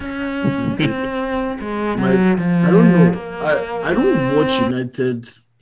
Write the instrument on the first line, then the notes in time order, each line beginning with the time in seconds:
cello
0.00 C#4
0.79 C4
1.60 G#3
1.98 F#3
2.38 F3
3.13 A#3
3.94 C4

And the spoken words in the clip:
Then my I don't know. I I don't watch United